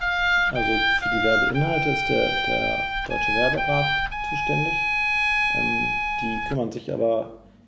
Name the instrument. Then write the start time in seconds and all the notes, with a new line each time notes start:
oboe
0.00 F5
0.54 G5
1.01 F5
1.54 G5
3.10 G#5
3.56 G5
4.10 G#5